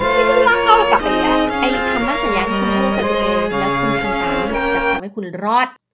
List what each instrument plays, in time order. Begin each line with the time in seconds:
0.00 cello A3 F4, saxophone C5, violin F5
0.50 cello A#3, saxophone A#4, violin C#5
0.98 cello C4 D#4, saxophone G#4, violin D#5
1.48 cello C#4, violin F5
1.73 cello C4 F4
1.97 cello A#3 A#4, saxophone C#5
2.25 cello G#3
2.49 cello G3, violin D#5
3.01 cello G#3 G#4, saxophone C5
3.50 cello C#3, saxophone C#5, violin F5
3.99 cello C#4, saxophone G#4
4.24 cello C4
4.49 cello A#3, saxophone A#4, violin G5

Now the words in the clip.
ยฉันรักเขาแล้วกลับไปอีกแล้วไอ้คำมั่นสัญญาที่คุณให้ไว้กับตัวเอง แล้วคุณทำตามนี่แหละ จะทำให้คุณรอด